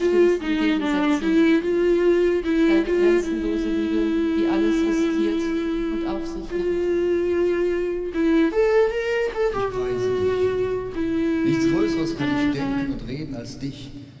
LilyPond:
\new Staff \with { instrumentName = "viola" } { \time 4/4 \tempo 4 = 148 f'4 dis'4 d'4 e'4 | f'2 e'4 f'4 | e'1~ | e'1 |
f'1 | e'4 a'4 ais'4 a'8 g'8 | fis'2. e'4~ | e'2 d'4 cis'4 | }